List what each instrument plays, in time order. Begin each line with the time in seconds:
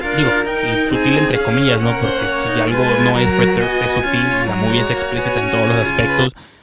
0.00 cello D4 F4, violin A#4, oboe F5
0.44 cello D#4, oboe G5
0.89 cello C4, violin G#4, oboe G#5
1.33 cello C#4, oboe F5
1.78 cello A#3, violin A#4, oboe F#5
2.02 violin C5
2.26 violin C#5
2.46 cello D#4
2.69 cello G#3 F4, violin B4, oboe G#5
3.13 cello F#3 F#4, violin A#4, oboe A#5
3.59 cello B3, violin D#5, oboe G#5
4.03 cello C#4 F4, violin C#5
4.46 cello F#3 F#4, oboe A#5
4.71 cello G#3
4.91 cello A#3
5.15 cello B3, oboe G#5
5.40 cello C#4
5.81 cello C#3 F4
6.06 violin B4